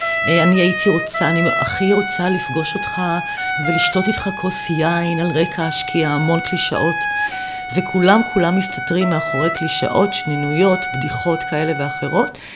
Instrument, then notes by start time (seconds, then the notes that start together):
trumpet
0.00 E5
0.53 D#5
1.13 E5
1.68 F#5
2.25 G#5
3.37 F#5
3.64 F5
3.93 F#5
4.19 G#5
5.60 F#5
6.73 G#5
7.30 F#5
8.99 E5
9.54 F#5